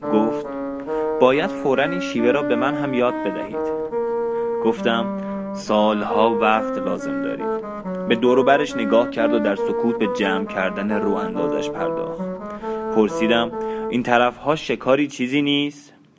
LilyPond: \new Staff \with { instrumentName = "bassoon" } { \time 4/4 \tempo 4 = 138 d4 cis4 dis4 cis4 | cis'4 d'2 dis'4 | dis4 ais2 g4~ | g4 gis4 ais4 c'4 |
cis'4 a8 gis8 fis4 b4 | cis'4 d'4 ais4 b8 a8 | gis4 a4 d4 e4 | fis8 gis8 a4 e4 a4 | }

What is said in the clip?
گفت باید فورا این شیوه را به من هم یاد بدهید. گفتم سالها وقت لازم دارید. به دور برش نگاه کرد و در سکوت به جمع کردن رو اندازش پرداخت. پرسیدم این طرف ها شکاری چیزی نیست؟